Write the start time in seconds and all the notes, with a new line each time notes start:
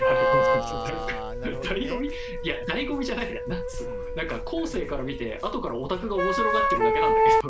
0.00 C5
0.60 B4
6.16 C#5
6.79 A4